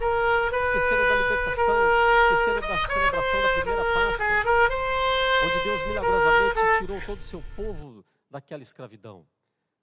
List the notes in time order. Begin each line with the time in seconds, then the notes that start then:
0.00 A#4
0.51 B4
1.56 A#4
2.61 D#5
2.88 C#5
3.12 C5
3.65 A#4
4.18 G#4
4.45 A#4
4.69 C5
6.01 A#4
6.55 A4